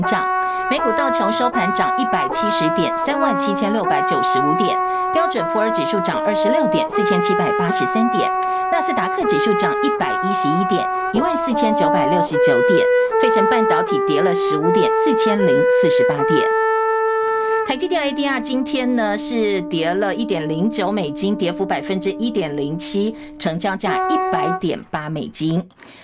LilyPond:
\new Staff \with { instrumentName = "trombone" } { \time 4/4 \tempo 4 = 78 fis'4 e'4 fis'4 e'4 | cis'4 fis'2 e'4 | dis'4 gis'4 fis'2 | gis'4 fis'4. e'8 d'4 |
b'4 a'4 g'4 a'4 | b'4 a'2 d'4~ | d'1~ | d'2. fis'4 | }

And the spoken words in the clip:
涨，美股道琼收盘涨一百七十点，三万七千六百九十五点；标准普尔指数涨二十六点，四千七百八十三点；纳斯达克指数涨一百一十一点，一万四千九百六十九点；费城半导体跌了十五点，四千零四十八点。台积电 ADR 今天呢是跌了一点零九美金，跌幅百分之一点零七，成交价一百点八美金。